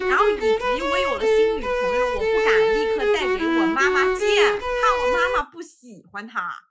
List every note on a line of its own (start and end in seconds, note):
0.00 0.18 F#4
0.18 0.38 G#4
0.40 0.60 A4
0.60 0.79 B4
0.79 1.19 C#5
1.19 1.59 A4
1.62 2.19 B4
2.19 2.99 A4
2.99 3.19 G#4
3.19 3.39 F#4
3.39 3.79 E4
3.79 4.19 F#4
4.19 4.59 G#4
4.61 5.41 B4